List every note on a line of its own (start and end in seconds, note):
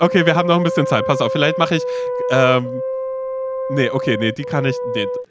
0.00 1.72 C5
1.72 2.60 B4
2.62 4.38 C5
4.40 5.25 B4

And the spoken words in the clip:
Okay, wir haben noch ein bisschen Zeit. Pass auf, vielleicht mache ich. Ähm, Nee, okay, nee, die kann ich. Nee,